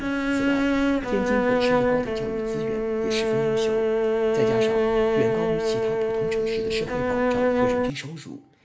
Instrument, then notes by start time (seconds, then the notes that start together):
cello
0.00 C#4
1.04 B3
2.05 A3
6.88 B3